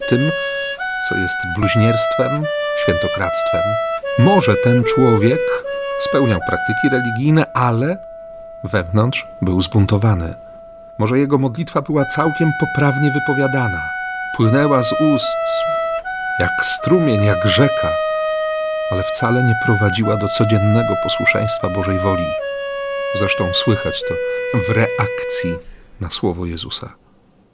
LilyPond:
\new Staff \with { instrumentName = "clarinet" } { \time 4/4 \tempo 4 = 75 cis''4 fis''4 e''4 d''4 | e''4 cis''8 b'8 a'8 b'8 cis''4 | fis''4 e''2.~ | e''2. fis''4~ |
fis''2 dis''4 e''4 | fis''4 dis''2. | fis''4 e''2 dis''4 | cis''2 b'2 | }